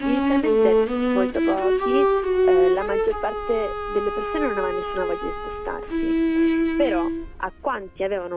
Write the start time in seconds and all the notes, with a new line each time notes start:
0.00 C#4
0.43 A3
0.87 B3
1.35 E4
1.58 F#4
1.79 G4
2.23 F#4
2.79 G#4
2.88 A4
3.11 G#4
5.90 E4